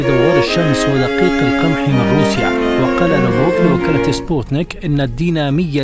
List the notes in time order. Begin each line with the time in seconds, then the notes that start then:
0.00 A#3 F4 A#4 C#5
0.47 C4 D#4 G#4 D#5
0.94 C#4 F5
1.88 G3 A#4 D#5
2.34 A3 C4 F4 F5
2.61 D#5
2.82 A#3 C#5
3.07 F#3 A#3 F#4
3.30 D#3 C5
3.54 F3 A3 F4
3.79 A#2 C#4 A#4